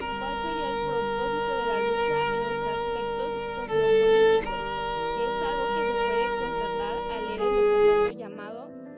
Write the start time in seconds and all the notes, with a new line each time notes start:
0.00 A#4
3.67 A4
4.44 A#4
7.37 G#4